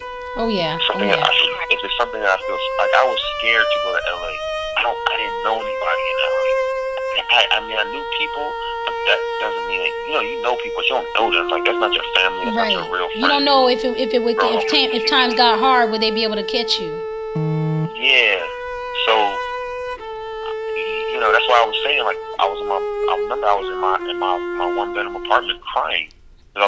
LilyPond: \new Staff \with { instrumentName = "violin" } { \time 4/4 \tempo 4 = 75 b'2. c''4 | d''4 dis''4 ais'4 c''4~ | c''4 ais'2.~ | ais'2 f'4 ais'4 |
a'1~ | a'2. b'4~ | b'4 a'2. | gis'4. fis'8 f'2 | }